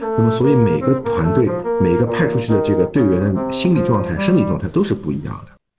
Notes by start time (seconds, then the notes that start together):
0.00 A3
0.42 A#3
0.79 C4
1.04 A#3
1.22 A3
1.46 F3
1.63 A#3
2.05 A#2
2.47 D#3
2.94 C#3
3.33 C3
3.73 F3
4.15 G3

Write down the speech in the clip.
那么所以每个团队每个派出去的这个队员的心理状态、生理状态都是不一样的。